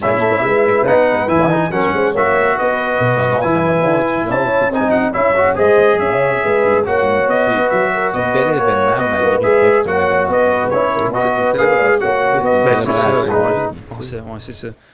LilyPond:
<<
  \new Staff \with { instrumentName = "trumpet" } { \time 4/4 \tempo 4 = 140 e''2 fis''4 gis''4 | fis''4 e''4 dis''2 | gis''2 a''4 gis''8 fis''8 | e''4 dis''4 e''2 |
fis''4 dis''4 e''4 dis''4 | cis''4 dis''4 e''4 fis''4 | dis''4 cis''4 dis''4 f''4 | fis''4 dis''4 cis''4 b'4 | }
  \new Staff \with { instrumentName = "horn" } { \time 4/4 gis'8 a'8 b'2. | ais'8 c''8 cis''4 b'2~ | b'2 cis''4 dis''4 | cis''4 c''4 cis''4 b'4 |
cis''4. b'4 ais'8 b'4 | cis''4 b'2 cis''4 | b'4. ais'8 b'2 | cis''4 b'4 gis'2 | }
  \new Staff \with { instrumentName = "trombone" } { \time 4/4 e'2 dis'4 e'8 dis'8 | cis'4 fis'2. | e'2. dis'4 | e'8 fis'8 gis'2. |
fis'1~ | fis'2 gis'4 fis'4~ | fis'4 e'4 fis'4 gis'4 | fis'2 e'4 dis'4 | }
  \new Staff \with { instrumentName = "tuba" } { \time 4/4 cis'4 gis4 b4 e4 | fis8 gis8 ais4 b4 b,4 | e4 e'4 cis'4 c'4 | cis'4 gis4 cis'4 gis4 |
ais4 b4 fis4 b4 | ais4 b8 ais8 gis4 ais4 | b4 cis'4 b4 ais8 gis8 | ais4 b4 cis'4 gis4 | }
>>